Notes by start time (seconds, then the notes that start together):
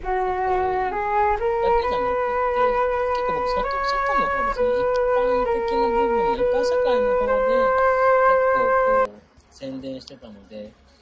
0.02 F#4
0.91 G#4
1.39 A#4
1.82 B4
3.63 C#5
4.56 B4
5.45 A#4
6.36 B4
7.27 C5